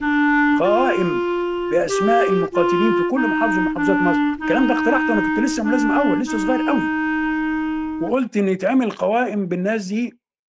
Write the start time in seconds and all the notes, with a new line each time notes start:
0.01 D4
0.61 F4
1.87 G4
2.52 F4
3.13 D#4
3.74 D4
4.38 D#4
5.61 D4
6.23 D#4